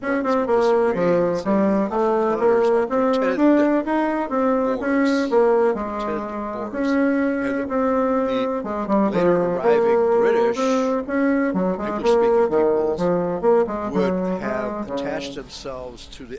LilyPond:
\new Staff \with { instrumentName = "bassoon" } { \time 4/4 \tempo 4 = 125 cis'8 c'8 ais4 f4 g4 | a4 ais4 c'4 d'4 | dis'4 c'4 cis'4 ais4 | gis2 cis'2 |
c'2 gis8 g8 f4 | ais2 c'4 cis'4 | fis8 gis8 ais4 dis4 f4 | ais8 gis8 fis4 gis4 cis4 | }